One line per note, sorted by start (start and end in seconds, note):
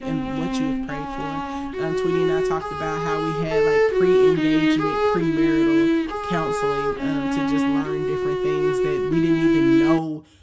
0.00 0.87 C4
0.87 1.73 C#4
1.73 2.60 F#4
2.60 3.47 G#4
3.50 3.91 A4
3.91 4.35 F#4
4.36 4.78 D#4
4.78 5.19 G#4
5.19 6.06 E4
6.09 6.96 G#4
6.97 7.84 C#4
7.85 9.11 F#4
9.11 9.98 E4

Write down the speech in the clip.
in what you have prayed for. Um, Tweety and I talked about how we had like pre-engagement, premarital counseling um, to just learn different things that we didn't even know